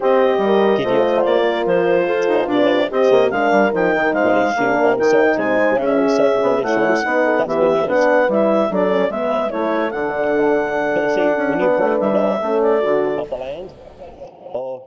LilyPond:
<<
  \new Staff \with { instrumentName = "clarinet" } { \time 4/4 \tempo 4 = 145 dis''2. d''4 | c''2 d''4 dis''4 | f''4 g''4 f''2 | g''4 gis''4 e''2 |
fis''2 e''4 fis''4 | e''4 d''4 e''4 cis''4 | fis''1~ | fis''4 e''4. d''4. | }
  \new Staff \with { instrumentName = "horn" } { \time 4/4 c''4 ais'4 c''4. ais'8~ | ais'4 a'4 b'4 c''4 | ais'2 c''4 ais'4~ | ais'4 c''4 gis'2 |
cis''4 b'8 a'8 g'4 b'4~ | b'4 a'4 b'4 a'4~ | a'1 | b'2 a'2 | }
  \new Staff \with { instrumentName = "horn" } { \time 4/4 g'2 f'2~ | f'2. g'4 | d'4 dis'2 d'4 | dis'2 cis'2 |
e'4 dis'4 b4 d'4 | e'4 d'8 cis'8 b4 e'4 | d'1~ | d'2 cis'4 fis'4 | }
  \new Staff \with { instrumentName = "bassoon" } { \time 4/4 c'4 g4 a4 ais4 | f4 f'8 dis'8 d'4 c'8 ais8 | gis8 g8 f8 dis8 gis4 ais4 | dis4 gis4 cis'4. b8 |
a4 b4 e4 b4 | g4 fis4 gis4 a4 | d2. d'8 cis'8 | b8 a8 g4 a4 d4 | }
>>